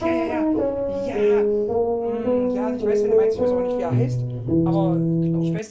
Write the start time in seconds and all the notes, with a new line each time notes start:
0.00 E4
0.28 D#4
0.58 C#4
1.13 G#3
1.68 A#3
2.24 B3
2.80 G#3
3.08 A3
3.38 B3
3.90 B2
4.47 E3